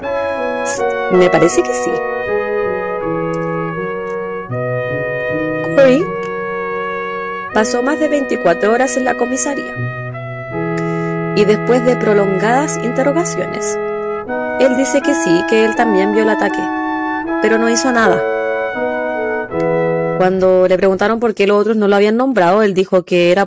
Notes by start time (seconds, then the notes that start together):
0.00 C#4 E4 C#5 G#5
0.37 B3
0.76 A#3 F#4 F#5
1.13 E5
1.50 B3 B4 D#5
1.87 A#3
2.26 G#3 G#4
2.63 F#3
3.01 E3 C#5
3.73 F#3 F#4 A#4
4.48 B2 B4 D#5
4.89 C#3
5.30 D#3
5.64 E3
5.99 F#3 A#4 C#5
7.48 B3 B4 D#5
9.76 B2
10.13 E5
10.50 E3 G#4
13.48 G#3
14.26 B3 D#4 F#5
15.00 E4 G#5
15.75 D#4 F#4 A5
16.12 E4
16.49 F#4
17.23 E4 G#5
17.99 A3 C#5 F#5
18.73 B3 D#4 B4
19.14 A4
19.49 E3 B3 G#4 E5